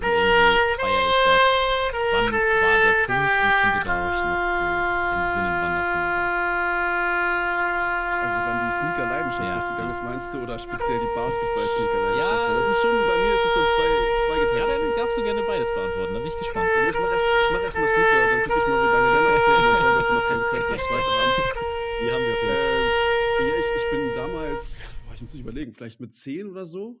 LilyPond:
\new Staff \with { instrumentName = "oboe" } { \time 4/4 \tempo 4 = 78 ais'4 c''4. ais'8 a'4 | g'4 f'2.~ | f'1~ | f'2 ais'2~ |
ais'1~ | ais'4. a'8 ais'4 a'4 | ais'2. c''4 | ais'1 | }